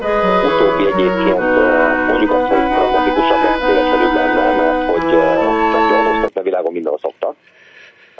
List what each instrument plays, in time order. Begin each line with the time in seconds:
0.00 bassoon G#3, clarinet G#4, oboe B4, flute D#5
0.22 bassoon F#3
0.44 bassoon E3, flute C#5
0.89 bassoon F#3, clarinet F#4, oboe A#4
1.13 clarinet E4
1.36 bassoon B2, clarinet D#4, oboe F#4, flute B4
2.25 bassoon B3, oboe B4, flute F#5
2.46 bassoon C#4, clarinet E4
2.69 bassoon D#4, clarinet F#4
2.91 bassoon B3, clarinet D#4
3.12 bassoon E4, clarinet E4, flute G#5
3.40 bassoon D#4
3.59 bassoon B3, clarinet D#4, flute F#5
4.92 bassoon E3, clarinet E4, flute G#5
5.36 bassoon A3, oboe C#5, flute A5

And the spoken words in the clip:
az utóbbi egyébként mondjuk azt, hogy pragmatikusabb, meg célszerűbb lenne, mert hogy, mert hogy adóztatni a világon mindenhol szoktak.